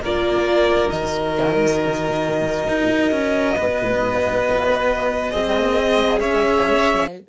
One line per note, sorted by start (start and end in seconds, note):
0.00 0.88 A#3
0.00 0.90 F4
0.00 3.55 A#4
0.00 0.90 D5
0.90 2.67 D#3
0.90 5.30 F#4
0.90 6.19 D#5
2.68 3.11 D#4
3.11 3.55 C#4
3.55 5.33 B3
3.55 5.31 B4
5.30 6.20 C4
5.30 7.06 G#4
5.30 6.19 D#5
6.20 7.08 C#4
6.20 7.08 C#5
6.20 7.08 E5